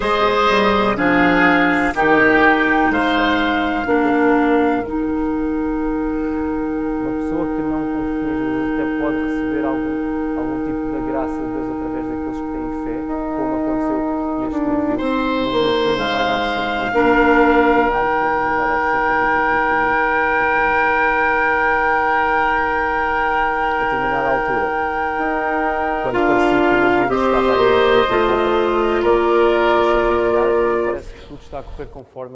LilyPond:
<<
  \new Staff \with { instrumentName = "flute" } { \time 4/4 \tempo 4 = 62 dis''4 f''4 g''4 f''4~ | f''4 g''2.~ | g''1~ | g''1~ |
g''8 f''2 g''4.~ | g''1~ | g''2. f''4 | dis''2 d''2 | }
  \new Staff \with { instrumentName = "oboe" } { \time 4/4 c''4 gis'4 g'4 c''4 | ais'1~ | ais'1~ | ais'2.~ ais'8 c''8~ |
c''4. ais'2~ ais'8~ | ais'1~ | ais'1 | c''2 ais'2 | }
  \new Staff \with { instrumentName = "clarinet" } { \time 4/4 gis'4 d'4 dis'2 | d'4 dis'2.~ | dis'1~ | dis'1~ |
dis'4. d'4 dis'4.~ | dis'1~ | dis'2. f'4 | g'4 f'2. | }
  \new Staff \with { instrumentName = "bassoon" } { \time 4/4 gis8 g8 f4 dis4 gis4 | ais4 dis2.~ | dis1~ | dis4. dis'4. d'8 c'8 |
ais8 gis4 ais4 dis4.~ | dis1~ | dis2 dis'4 d'4 | c'8 ais8 a4 ais2 | }
>>